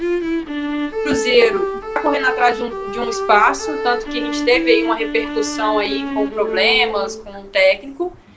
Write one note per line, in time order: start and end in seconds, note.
0.00 0.21 F4
0.21 0.44 E4
0.47 0.92 D4
0.92 1.36 A4
1.36 1.81 G4
1.82 2.70 A4
2.70 3.58 G4
3.58 4.04 A4
4.05 4.50 D4
4.52 4.97 E4
4.98 5.84 D4
5.84 6.29 C#4
6.31 7.21 A3